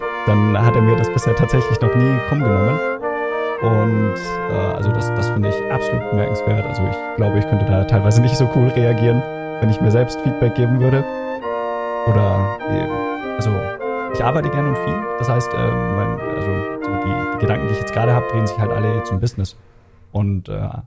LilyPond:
<<
  \new Staff \with { instrumentName = "trumpet" } { \time 4/4 \tempo 4 = 100 d''4 c''4 d''4 dis''4 | f''4 d''4 c''2 | ais'4 dis''4 f''2 | g''1~ |
g''2 a''4 ais''4~ | ais''4 g''2 f''8 dis''8 | d''8 dis''8 d''2 dis''4 | f''4 dis''2 d''4 | }
  \new Staff \with { instrumentName = "horn" } { \time 4/4 ais'4 a'4 ais'2 | c''4 ais'2 a'4 | f'4 ais'4 c''4 ais'4~ | ais'1~ |
ais'2 c''4 d''4~ | d''4 ais'4 dis''8 d''8 c''8 ais'8 | a'4 ais'2.~ | ais'2 c''4 ais'4 | }
  \new Staff \with { instrumentName = "trombone" } { \time 4/4 f'2. g'4 | c'4 d'8 dis'8 f'8 c'8 f'8 dis'8 | d'4 dis'2 d'4 | dis'1~ |
dis'2. f'4~ | f'4 dis'8 f'8 g'4 c'4 | f'2. g'4 | f'4 g'4 f'2 | }
  \new Staff \with { instrumentName = "tuba" } { \time 4/4 ais4 f4 ais8 a8 g4 | a4 ais4 f2 | ais,4 g4 gis4 ais4 | dis1 |
dis'4 d'4 c'4 ais4~ | ais4 dis'8 d'8 c'8 ais8 a8 g8 | f4 ais2 dis'4 | d'4 g4 a4 ais4 | }
>>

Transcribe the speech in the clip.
dann hat er mir das bisher tatsächlich noch nie krumm genommen. Und äh, also das, das finde ich absolut bemerkenswert. Also ich glaube, ich könnte da teilweise nicht so cool reagieren, wenn ich mir selbst Feedback geben würde. Oder eben, also ich arbeite gern und viel. Das heißt, ähm, mein, also so die, die Gedanken, die ich jetzt gerade habe, drehen sich halt alle zum Business. Und äh,